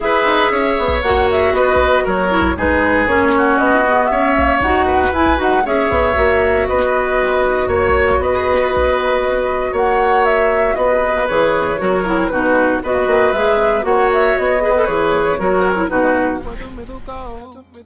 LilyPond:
<<
  \new Staff \with { instrumentName = "flute" } { \time 4/4 \tempo 4 = 117 e''2 fis''8 e''8 dis''4 | cis''4 b'4 cis''4 dis''4 | e''4 fis''4 gis''8 fis''8 e''4~ | e''4 dis''2 cis''4 |
dis''2. fis''4 | e''4 dis''4 cis''2 | b'4 dis''4 e''4 fis''8 e''8 | dis''4 cis''2 b'4 | }
  \new Staff \with { instrumentName = "oboe" } { \time 4/4 b'4 cis''2 b'4 | ais'4 gis'4. fis'4. | cis''4. b'4. cis''4~ | cis''4 b'2 cis''4 |
b'2. cis''4~ | cis''4 b'2 ais'4 | fis'4 b'2 cis''4~ | cis''8 b'4. ais'4 fis'4 | }
  \new Staff \with { instrumentName = "clarinet" } { \time 4/4 gis'2 fis'2~ | fis'8 e'8 dis'4 cis'4. b8~ | b8 ais8 fis'4 e'8 fis'8 gis'4 | fis'1~ |
fis'1~ | fis'2 gis'4 fis'8 e'8 | dis'4 fis'4 gis'4 fis'4~ | fis'8 gis'16 a'16 gis'4 fis'8. e'16 dis'4 | }
  \new Staff \with { instrumentName = "bassoon" } { \time 4/4 e'8 dis'8 cis'8 b8 ais4 b4 | fis4 gis4 ais4 b4 | cis'4 dis'4 e'8 dis'8 cis'8 b8 | ais4 b2 ais4 |
b2. ais4~ | ais4 b4 e4 fis4 | b,4 b8 ais8 gis4 ais4 | b4 e4 fis4 b,4 | }
>>